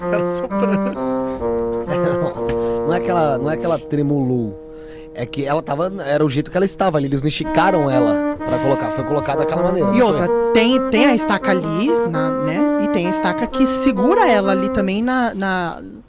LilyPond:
\new Staff \with { instrumentName = "bassoon" } { \time 4/4 \tempo 4 = 129 f4 g4 c4 ais,4 | f4 ais,2. | dis1~ | dis1 |
dis'4 d'4 dis'2 | dis8 f8 g8 gis8 ais4 c'8 d'8 | dis'8 c'8 gis8 ais8 c'4 d'4 | dis'4 c'4 b4 c'4 | }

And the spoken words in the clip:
Cara soprando. Não, não é que ela, não é que ela tremulou. É que ela tava. Era o jeito que ela estava ali. Eles não esticaram ela pra colocar. Foi colocada daquela maneira. E outra, tem, tem a estaca ali, na, né? E tem a estaca que segura ela ali também na, na,